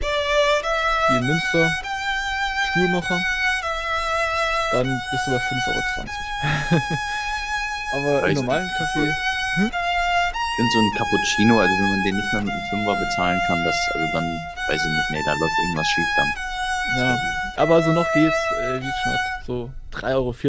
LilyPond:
\new Staff \with { instrumentName = "violin" } { \time 4/4 \tempo 4 = 99 d''4 e''4 fis''4 g''4~ | g''4 fis''4 e''2 | fis''2 gis''2~ | gis''2 fis''2 |
f''4 ais''4 gis''2 | fis''8 f''2.~ f''8 | fis''4 a''4 gis''4 fis''4~ | fis''4 e''2 fis''4 | }